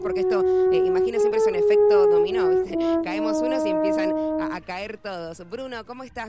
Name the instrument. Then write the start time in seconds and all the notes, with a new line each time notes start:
horn
0.00 F#4
1.12 G#4
1.32 A4
1.51 G#4
2.28 F#4
2.69 E4
3.04 D#4